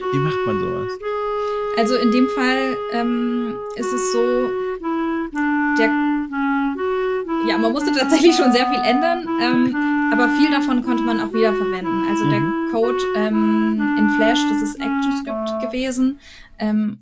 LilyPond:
\new Staff \with { instrumentName = "clarinet" } { \time 4/4 \tempo 4 = 122 fis'2 gis'2~ | gis'2.~ gis'8. fis'16~ | fis'4.~ fis'16 e'4 d'4~ d'16~ | d'8. cis'4 fis'4 e'4 d'16~ |
d'16 cis'8 b2 e'4 d'16~ | d'2 e'4 fis'4 | e'2 fis'4 e'4 | d'2 cis'4 a4 | }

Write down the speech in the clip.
Wie macht man sowas? Also in dem Fall ähm, ist es so, der ja, man musste tatsächlich schon sehr viel ändern, ähm, aber viel davon konnte man auch wieder verwenden. Also mhm. der Code ähm, in Flash, das ist ActionScript gewesen ähm,